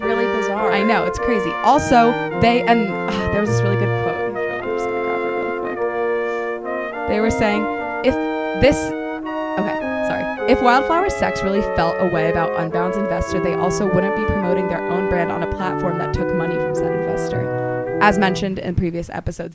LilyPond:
<<
  \new Staff \with { instrumentName = "trumpet" } { \time 4/4 \tempo 4 = 104 d''4 f''4 d''4 g''4 | f''4. dis''8 d''4. dis''8 | f''4.~ f''16 dis''16 d''4. dis''8 | f''2 g''4. fis''8 |
ais''4 gis''4 fis''4 e''4 | dis''2 cis''2 | d''4 b'2 a'4 | b'4 g'4 fis'4 g'4 | }
  \new Staff \with { instrumentName = "horn" } { \time 4/4 ais'4 c''4 ais'2~ | ais'4 a'4 f'2~ | f'1 | ais'1 |
dis''2 c''4 cis''4~ | cis''4 c''4 cis''4 g'4 | a'4 g'2 fis'4~ | fis'4. e'8 dis'4 e'4 | }
  \new Staff \with { instrumentName = "trombone" } { \time 4/4 g'4 f'2 dis'8 d'8 | c'8 ais8 c'4 ais2 | c'2 ais4. c'8 | d'8 dis'8 f'8 d'8 dis'2 |
fis'4 dis'4 gis'2 | a'4 gis'8 fis'8 e'2 | d'1 | b1 | }
  \new Staff \with { instrumentName = "tuba" } { \time 4/4 g4 a4 ais4 dis4 | f2 ais,4 ais4 | a2 ais2~ | ais8 c'8 d'8 ais8 dis'2~ |
dis'4 c'4 gis4 cis'4 | fis4 gis4 a4 e4 | fis4 g2 d4 | dis4 e4 b,4 e4 | }
>>